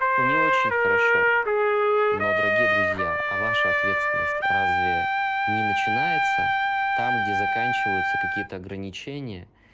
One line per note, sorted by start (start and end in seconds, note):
0.00 0.70 C5
0.70 1.44 A#4
1.45 2.19 G#4
2.19 2.93 D#5
2.98 4.41 D5
4.41 8.48 G5